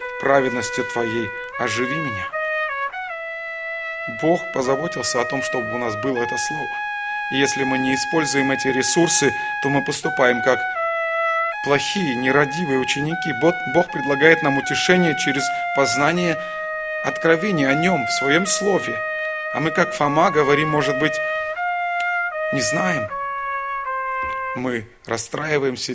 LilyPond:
\new Staff \with { instrumentName = "trumpet" } { \time 4/4 \tempo 4 = 78 b'2 cis''4 dis''8 cis''16 fis''16 | e''2 dis''2 | gis''1~ | gis''4 fis''4 e''4 gis''4~ |
gis''4 fis''4 gis''4 fis''4 | f''4 dis''2 f''4 | dis''2 cis''4 dis''4 | f''4 dis''4 cis''4 c''4 | }